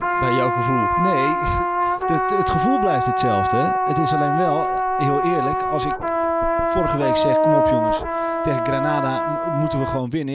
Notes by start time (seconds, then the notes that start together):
0.00 F4
2.00 F#4
6.01 E4
7.00 D#4
8.01 E4